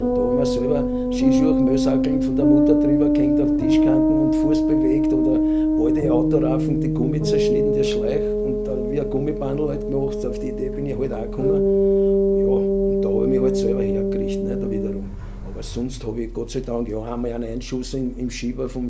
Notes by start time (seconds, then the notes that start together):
0.00 B3
1.20 C4
2.39 D4
3.59 D#4
6.00 D#3
7.21 G#3
11.39 G3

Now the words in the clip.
Da haben wir selber Skischuhe, Mösackeln von der Mutter drüber gehängt auf Tischkanten und Fuß bewegt oder alte Autoraffen, die Gummi zerschnitten, der Schleich und dann wie ein Gummibandel halt gemacht. Auf die Idee bin ich halt auch gekommen. Ja, und da habe ich mich halt selber hergerichtet, ne, da wiederum. Aber sonst habe ich Gott sei Dank ja einmal einen Einschuss im, im Schieber vom